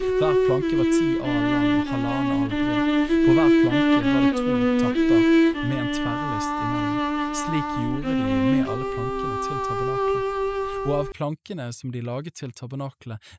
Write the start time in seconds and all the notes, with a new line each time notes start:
0.00 F#4
0.61 E4
1.24 D4
1.86 C#4
2.50 D4
3.08 E4
3.70 D4
4.01 C#4
4.32 B3
4.94 E4
5.54 D4
8.02 C4
8.66 G4